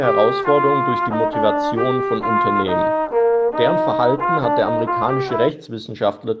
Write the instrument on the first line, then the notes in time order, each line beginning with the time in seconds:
trombone
0.02 G4
0.45 F4
1.11 D#4
1.32 D4
1.76 G4
2.22 F4
2.67 D#4
3.10 A#3
3.52 D#4
4.20 F4
4.43 D4
4.64 D#4
4.86 F4
5.08 G4
5.29 E4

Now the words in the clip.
Herausforderung durch die Motivation von Unternehmen. Deren Verhalten hat der amerikanische Rechtswissenschaftler